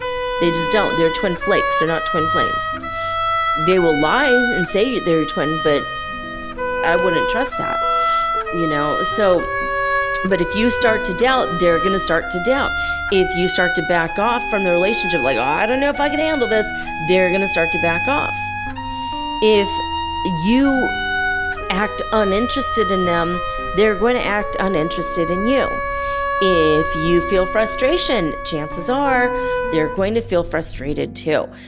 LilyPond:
\new Staff \with { instrumentName = "oboe" } { \time 4/4 \tempo 4 = 64 b'4. cis''8 dis''4 e''4 | fis''4 dis''2 b'4 | e''4 dis''4 cis''4 b'4 | dis''4 f''4 fis''4 gis''4~ |
gis''4 fis''4 gis''2 | ais''2 fis''4 dis''4~ | dis''2 cis''2~ | cis''2. b'4 | }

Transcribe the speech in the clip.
They just don't. They're twin flakes. They're not twin flames. They will lie and say they're your twin, but I wouldn't trust that you know? So but if you start to doubt they're going to start to doubt. If you start to back off from the relationship like oh, i don't know if i can handle this they're going to start to back off. If you act uninterested in them they're going to act uninterested in you. If you feel frustration chances are they're going to feel frustrated too.